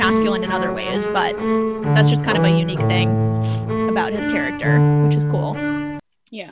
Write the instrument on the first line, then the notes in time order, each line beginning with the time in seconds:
double bass
0.00 A3
0.46 F#3
0.93 G#3
1.40 A3
1.84 D3
2.33 E3
2.78 A2
3.69 A3
4.18 D4
4.63 D3
5.53 D4